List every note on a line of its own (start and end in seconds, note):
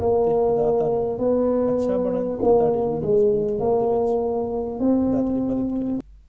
0.00 1.18 A#3
1.18 2.38 B3
2.42 3.02 A#3
3.02 3.59 G#3
3.59 4.79 A#3
4.79 5.99 C4